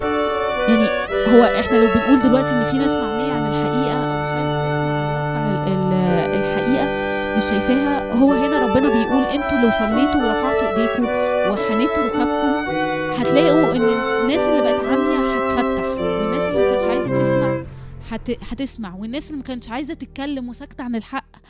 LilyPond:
<<
  \new Staff \with { instrumentName = "violin" } { \time 4/4 \tempo 4 = 109 d''2 e''2 | fis''1~ | fis''2. g''4~ | g''2. a''4~ |
a''4 g''4 fis''4 e''4 | d''4 e''4 fis''2 | e''4 fis''4 d''4 e''4~ | e''4 d''2 c''4 | }
  \new Staff \with { instrumentName = "clarinet" } { \time 4/4 a'4 b'8 cis''8 d''4 cis''4 | d''4 a'2.~ | a'2. b'4~ | b'2. d''4 |
cis''8 d''8 e''4. d''4 cis''8 | b'4 a'2 b'4 | g'4 a'4 g'2~ | g'4 a'4 g'8 f'8 e'4 | }
  \new Staff \with { instrumentName = "trombone" } { \time 4/4 fis'2 b'4 a'4~ | a'4 d'2.~ | d'1~ | d'2. a'4 |
g'8 fis'8 e'4 fis'8 a'4 g'8 | fis'4 e'4 d'4 fis'4 | b4 c'4 d'4 c'4~ | c'2 b4 g4 | }
  \new Staff \with { instrumentName = "tuba" } { \time 4/4 d'8 cis'8 b4 g4 a4 | d4 d'4 d2~ | d2. g4~ | g2. fis8 g8 |
a8 b8 cis'4 d'4 a4 | b4 cis'4 d'4 dis4 | e4 a4 b4 c'4~ | c'4 f4 g4 c4 | }
>>